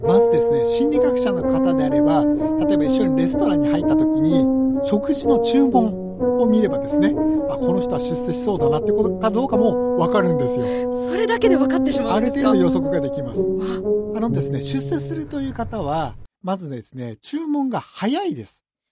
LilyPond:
\new Staff \with { instrumentName = "tuba" } { \time 4/4 \tempo 4 = 126 ais2 b4 c'4 | d'4 dis'8 d'8 c'4 d'4 | dis'4 c'4 cis'4 ais4 | fis4 b4 cis'8 d'8 dis'8 cis'8 |
b2 ais8 gis8 fis4 | b1 | c'4 cis'4 c'4 cis'4 | fis4 gis4 cis2 | }